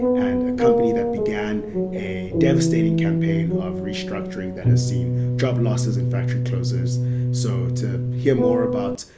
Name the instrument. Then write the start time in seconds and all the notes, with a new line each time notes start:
tuba
0.00 B3
0.59 A#3
1.16 G#3
1.73 F#3
2.33 E3
3.48 F#3
4.64 B2
8.37 B3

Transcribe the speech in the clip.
and a company that began a devastating campaign of restructuring that has seen job losses and factory closures. So, to hear more about